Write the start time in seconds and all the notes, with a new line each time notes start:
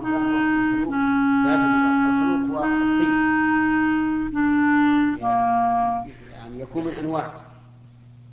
0.00 D#4
0.88 C#4
2.58 D#4
4.31 D4
5.19 A#3